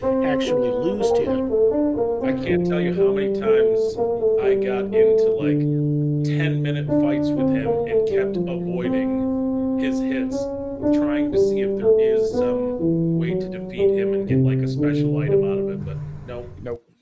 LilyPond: \new Staff \with { instrumentName = "tuba" } { \time 4/4 \tempo 4 = 122 c'4 b4 ais8 c'8 a8 d'8 | ais8 c'8 f4 g4 a4 | ais8 a8 g4 a4 d4~ | d2 d'4 c'8 ais8 |
a8 g8 f4 c'2~ | c'4 cis'4 d'4 g4 | a4 b4 e4 fis4 | g4 c4 d4 g4 | }